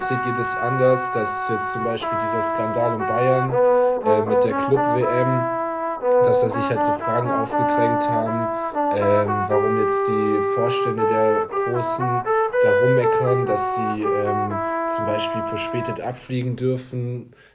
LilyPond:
\new Staff \with { instrumentName = "trombone" } { \time 4/4 \tempo 4 = 120 fis'1 | e'2 fis'4 b4 | a8 b8 cis'8 d'8 e'2 | b4 cis'8 d'8 e'8 cis'8 d'4~ |
d'8 e'4 d'8 e'8 fis'8 g'4~ | g'2 a'4 g'8 e'8 | fis'8 a'8 b'4 a'8 g'8 fis'4 | g'8 fis'8 e'2. | }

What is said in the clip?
seht ihr das anders, dass jetzt zum Beispiel dieser Skandal um Bayern äh, mit der Club-WM, dass da sich halt so Fragen aufgedrängt haben, ähm, warum jetzt die Vorstände der Großen da rummeckern, dass sie ähm, zum Beispiel verspätet abfliegen dürfen,